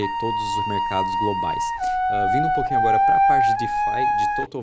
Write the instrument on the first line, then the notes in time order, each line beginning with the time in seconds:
flute
0.00 A#5
1.78 F#5
2.68 G5
3.55 G#5